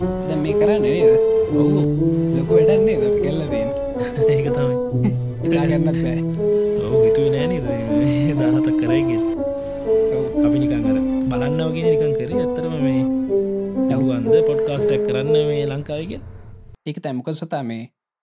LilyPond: \new Staff \with { instrumentName = "tuba" } { \time 4/4 \tempo 4 = 122 fis4 gis4 a4 d4 | e4 a4 gis8 fis8 cis'4 | b8 a8 b4 b,4 e4~ | e4 gis4 a4 b8 cis'8 |
d'4 dis'4 e'4 cis'4 | a4 d'4 c'4 b4 | a4 b4 c'4 g4 | c'4 a4 gis4 a4 | }